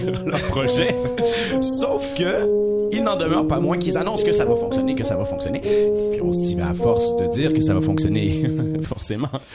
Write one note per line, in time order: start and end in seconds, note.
0.00 0.59 F#3
0.61 1.18 B3
1.18 1.48 A#3
1.50 1.77 C4
1.77 2.34 C#4
2.34 2.93 G#3
2.95 3.25 C#4
3.25 3.54 D#3
3.55 3.84 F3
3.84 4.14 F#3
4.15 4.44 G#3
4.45 4.70 A#3
4.70 4.99 C4
5.02 5.60 C#4
5.64 6.20 G#3
6.20 6.79 F3
6.79 7.38 A#3
7.40 8.85 D#3